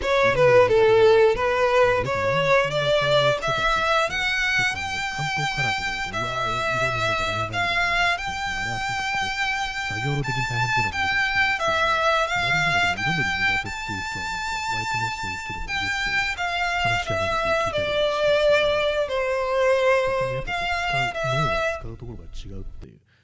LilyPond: \new Staff \with { instrumentName = "violin" } { \time 4/4 \tempo 4 = 88 cis''8 b'8 a'4 b'4 cis''4 | d''4 e''4 fis''4 g''4~ | g''4 e''2 f''4 | g''2. a''4 |
g''4 e''4 f''4 g''4 | a''2. g''4 | f''4 e''4 d''2 | c''2 f''4 e''4 | }